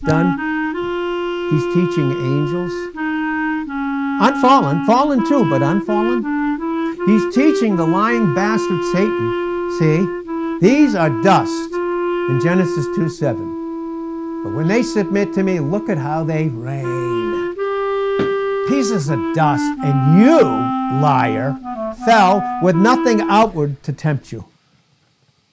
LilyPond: \new Staff \with { instrumentName = "clarinet" } { \time 4/4 \tempo 4 = 82 cis'8 dis'8 f'2. | dis'4 cis'2 e'4 | f'8 d'8 e'8 f'8 g'8 e'8 f'4~ | f'2 e'8 d'8 e'4 |
f'2 e'2~ | e'2. f'4 | g'2 e'8 d'8 c'4~ | c'4. b16 a16 b4 e'4 | }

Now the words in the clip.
done, he's teaching angels? Unfallen, fallen too, but unfallen. He's teaching the lying bastard Satan, see, these are dust in Genesis 2 7. But when they submit to me, look at how they reign pieces of dust, and you, liar, fell with nothing outward to tempt you.